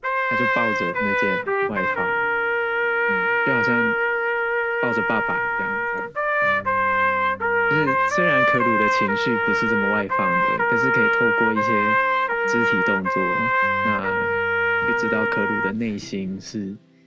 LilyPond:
\new Staff \with { instrumentName = "trumpet" } { \time 4/4 \tempo 4 = 122 c''2 b'4 g'8 c''8 | ais'1~ | ais'1~ | ais'8 d''4 c''4. ais'4 |
c''8 d''4 c''4 ais'4.~ | ais'8 c''4 ais'2 c''8~ | c''4 ais'4. c''4.~ | c''8 ais'2.~ ais'8 | }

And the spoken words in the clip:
他就抱着那件外套，嗯，就好像抱着爸爸一样，这样。就是虽然可鲁的情绪不是这么外放的，可是可以透过一些肢体动作，那就知道可鲁的内心是